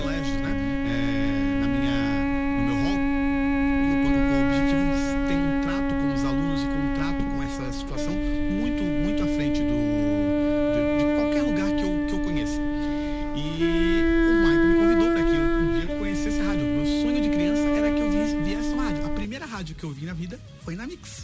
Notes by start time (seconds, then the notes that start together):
0.00 C#4
7.95 D4
13.58 E4
15.86 D4